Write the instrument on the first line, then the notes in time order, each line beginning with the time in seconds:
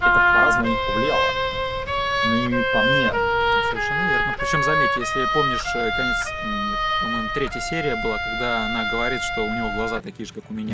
oboe
0.01 F4
0.63 C5
1.86 C#5
2.51 C5
3.12 A#4
3.74 G#4
4.38 C#5
5.00 D#5
5.64 F5
6.25 D#5
7.50 F5